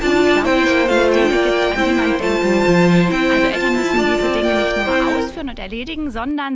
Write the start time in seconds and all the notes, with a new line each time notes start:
0.00 D4 F4 D5 A5
0.42 C4 E4 C5 G5
0.66 A#3
0.87 A3 F4 F5
1.11 G5
1.30 A#3 D5
1.75 C4 E4 C5
1.99 A#3
2.19 A3 F4 A5
2.42 G3
2.66 F3
3.07 C4 E4 G5
3.52 F4 A5
3.74 E4
3.97 D4 D5
4.21 C4
4.42 A#3 G5
4.83 C4 E4 C5
5.09 A#4